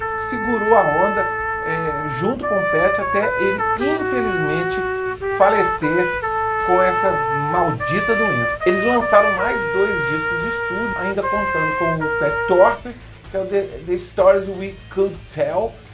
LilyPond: \new Staff \with { instrumentName = "trumpet" } { \time 4/4 \tempo 4 = 150 a'1~ | a'2 d''4. cis''8 | b'4 a'8 g'8 fis'2~ | fis'4 g'8 a'4 b'4 a'8~ |
a'2.~ a'8 d''8~ | d''4. dis''4 d''4 ais'8~ | ais'1 | c''2 ais'2 | }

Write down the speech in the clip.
segurou a onda é, junto com o Pat até ele infelizmente falecer com essa maldita doença. Eles lançaram mais dois discos de estúdio, ainda contando com o Pat Thorpe, que é o The, The Stories We Could Tell,